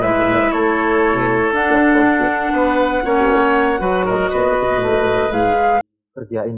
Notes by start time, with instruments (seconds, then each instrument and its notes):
0.00 bassoon G#3, clarinet E4, oboe B4, flute E5
0.51 bassoon A3, oboe A4, flute C#5
1.51 bassoon D4, clarinet D4, flute F#5
2.52 bassoon B3, oboe B4
3.03 bassoon A#3, clarinet C#4, oboe C#5
3.78 bassoon F#3, clarinet F#4, oboe B4
4.05 oboe A#4, flute D#5
4.30 bassoon B3, oboe B4
4.82 bassoon A3
5.30 bassoon G#3, clarinet G#4, flute F5